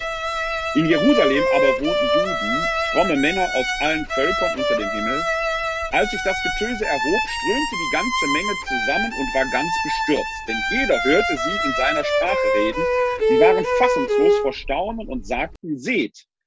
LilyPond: \new Staff \with { instrumentName = "violin" } { \time 4/4 \tempo 4 = 132 e''2 d''4 c''4 | d''4 e''2 fis''4~ | fis''4 e''4 d''8 e''4.~ | e''4 fis''2 a''4 |
ais''4 c'''2 g''4 | a''2. g''4 | f''4 e''4. d''8 c''4 | b'4 a'4 b'4 gis'4 | }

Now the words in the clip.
In Jerusalem aber wohnten Juden, fromme Männer aus allen Völkern unter dem Himmel. Als sich das Getöse erhob, strömte die ganze Menge zusammen und war ganz bestürzt, denn jeder hörte sie in seiner Sprache reden. Sie waren fassungslos vor Staunen und sagten, seht,